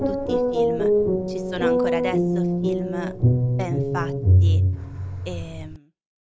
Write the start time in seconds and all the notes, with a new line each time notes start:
0.00 C#4
0.28 B3
0.54 A#3
0.78 G#3
1.06 F#3
1.59 B3
2.12 F3
2.62 F#3
3.22 B2
3.70 C#3
4.23 F#2